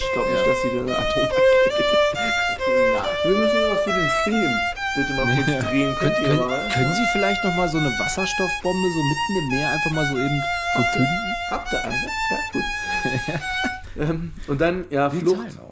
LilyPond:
\new Staff \with { instrumentName = "violin" } { \time 4/4 \tempo 4 = 139 c''2 dis''4 c''4 | d''4 f''4 c''4 d''4~ | d''4 e''4 f''4 g''4~ | g''4 dis''2 f''4~ |
f''2 fis''4 gis''4 | ais''2 gis''4 fis''8 f''8~ | f''2. fis''8 gis''8 | a''4 gis''2 fis''4 | }